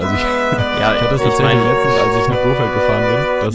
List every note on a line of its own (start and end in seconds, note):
0.00 1.16 G#3
0.00 1.14 B3
0.00 1.18 B4
0.00 0.57 E5
0.57 1.15 D5
1.14 2.30 A#3
1.14 3.45 F#4
1.14 2.30 C#5
1.14 2.31 C#5
2.30 3.45 B3
2.30 3.46 B4
2.30 3.47 D5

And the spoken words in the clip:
Also ich, Ja, ich hatte es ich tatsächlich mein- letztens, als ich nach Gofeld gefahren bin, dass